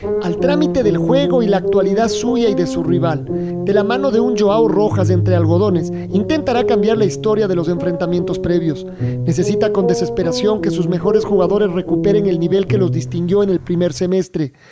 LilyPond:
\new Staff \with { instrumentName = "tuba" } { \time 4/4 \tempo 4 = 147 gis4 f4 e4 f4 | g4 gis8 ais8 c'4 c4 | f4 g4 gis4 dis4 | gis,2 f4 fis4 |
gis4 cis2 cis'4 | fis2 b,4 gis4 | ais4 b4 e4 a8 gis8 | fis4 e4 fis4 b,4 | }